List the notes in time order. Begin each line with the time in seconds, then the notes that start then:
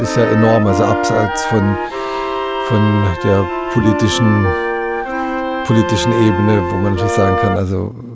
0.00 C4 D#4 A4 D#5
0.62 D4 F4 A#4 F5
1.25 D#4 G5
1.57 F4 G#5
1.89 E4 G4 C5 A#5
3.15 F4 A5
3.47 E4
3.78 D4 D5
4.09 C4
4.41 A#3 G5
5.04 C4 E4 C5
5.67 F3 F4 A5
6.95 A#3 D5 F5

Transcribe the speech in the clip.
ist ja enorm, also abseits von, von der politischen politischen Ebene, wo man natürlich sagen kann, also